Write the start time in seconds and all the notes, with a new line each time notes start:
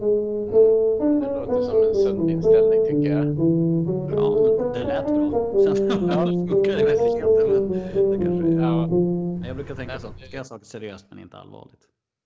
0.00 G#3
0.51 A3
0.99 D4
1.20 C#4
1.48 B3
1.71 A3
1.93 G3
2.18 E3
2.42 A3
2.89 D3
3.38 E3
3.86 F#3
4.11 G#3
4.34 A3
4.58 B3
4.83 C#4
5.04 D4
5.32 A#3
5.52 G3
6.00 F3
6.50 G3
6.75 A3
6.97 A#3
7.22 A3
7.47 G3
7.68 F#3
7.94 G3
8.19 F3
8.40 E3
8.90 F3